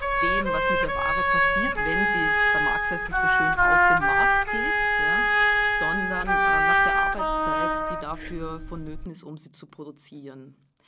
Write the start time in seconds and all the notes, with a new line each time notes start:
0.00 C#5
0.44 C5
0.87 C#5
1.75 G#4
3.11 F#4
3.56 F4
4.00 G4
4.46 G#4
6.26 G4
7.16 D#4